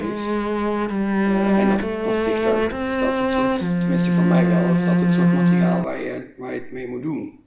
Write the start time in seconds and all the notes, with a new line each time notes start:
0.00 G#3
0.89 G3
1.81 A3
2.71 C4
3.60 F3